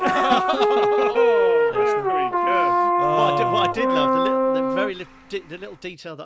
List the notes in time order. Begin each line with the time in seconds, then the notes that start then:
0.00 F#4
0.57 G#4
1.14 A#4
1.74 G#4
2.03 F#4
2.32 F4
3.76 C4